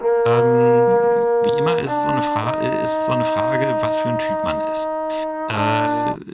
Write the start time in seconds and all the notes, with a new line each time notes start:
0.00 A#3
1.86 D4
2.44 D#4
5.56 D4